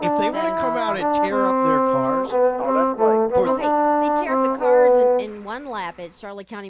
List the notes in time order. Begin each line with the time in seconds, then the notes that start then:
0.00 D4
0.32 E4
0.99 D4
1.29 C4
2.30 B3
2.63 C4
2.96 A3
3.29 B3
3.42 C4
3.61 D4
4.26 C4
4.58 B3